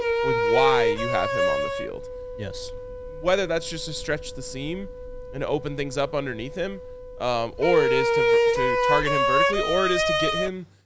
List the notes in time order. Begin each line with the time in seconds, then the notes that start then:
0.00 A#4
0.97 C#5
1.90 B4
7.62 A#4
8.55 B4
9.05 C#5
9.52 D#5